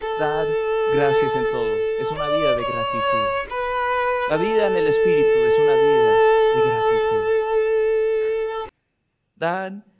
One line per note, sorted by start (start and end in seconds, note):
0.01 2.15 A4
2.15 2.59 D5
2.59 3.46 C#5
3.50 4.32 B4
4.32 8.67 A4